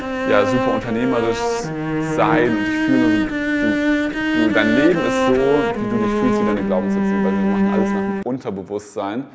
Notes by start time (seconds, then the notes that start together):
0.00 C4
0.83 A#3
1.63 D#3
2.46 D#4
3.29 D4
4.13 D#4
4.50 D4
4.94 C4
5.35 A#3
5.74 G#3
6.59 G3